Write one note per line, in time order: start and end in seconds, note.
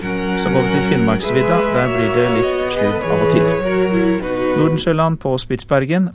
0.00 1.20 F#3
0.00 1.19 C#4
0.00 1.20 A#4
0.00 1.21 F#5
1.19 1.84 G#3
1.19 1.79 G#4
1.19 1.81 B4
1.19 2.42 E5
1.82 2.43 A#3
1.82 2.72 F#4
1.82 2.72 C#5
2.42 3.03 B3
2.42 3.01 D#5
2.72 2.87 G#4
2.72 3.62 B4
2.89 3.01 A4
3.01 3.58 E3
3.01 3.61 G#4
3.01 4.21 C#5
3.58 4.18 F#3
3.58 3.91 F#4
3.58 4.22 A#4
3.91 4.21 E4
4.21 4.82 B2
4.21 4.82 D#4
4.21 4.82 F#4
4.21 4.81 B4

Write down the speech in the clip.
Så går vi til Finnmarksvidda. Der blir det litt sludd av og til. Nordensjøland på Spitsbergen.